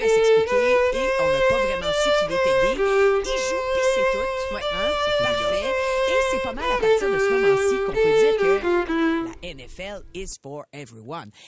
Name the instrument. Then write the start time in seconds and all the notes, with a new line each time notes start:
violin
0.00 A4
0.46 B4
0.92 C5
1.82 D5
2.29 C5
2.76 G4
3.25 C5
4.60 D5
5.61 C5
6.60 B4
6.80 A4
7.00 G4
7.94 A4
8.38 G4
8.62 F4
8.87 E4